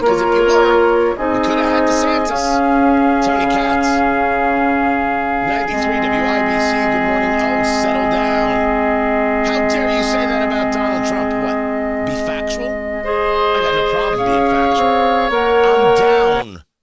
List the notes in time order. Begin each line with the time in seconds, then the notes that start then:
0.00 A#3 F4 A#4 C#5
1.17 C4 D#4 G#4 D#5
2.26 C#4 F5
3.41 C#3
5.69 G#3 C4 D#5
13.03 G#4 C5
14.17 C#4 C#5 F5
14.76 C4
15.29 A#3 A#4 F#5